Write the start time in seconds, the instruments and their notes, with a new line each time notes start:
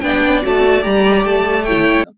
0.00 cello B3, viola D4, violin D5 G5
0.42 cello A3, viola F#4, violin A5
0.81 cello G3, viola G4, violin A#5
1.24 cello A3, violin A5
1.64 viola E4, violin C#5 G5